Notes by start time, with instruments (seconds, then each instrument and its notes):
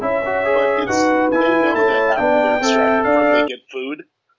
0.00 tuba C#4, trombone E4, horn C#5, trumpet E5
0.25 trombone F#4
0.44 trombone G#4
0.86 tuba D#4, trombone F#4, horn B4, trumpet F#5
1.31 tuba E4, trombone E4, trumpet G#5
1.73 tuba A3, horn C#5, trumpet A5
2.16 tuba B3, trombone D4, horn D5, trumpet G5
2.60 tuba C4, trombone A4, horn E5
3.03 tuba D4, horn D5, trumpet F5